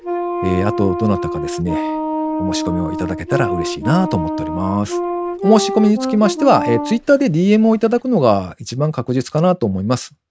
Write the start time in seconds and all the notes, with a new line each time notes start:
0.00 F4
1.62 D#4
3.24 F4
3.77 D#4
4.85 F4
5.37 G4
5.92 C4
6.21 F4
6.34 D#4
6.47 D4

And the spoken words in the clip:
えー、あとどなたかですね、お申し込みをいただけたら嬉しいなと思っております。お申し込みにつきましては、えー、Twitter で DM をいただくのが一番確実かなと思います。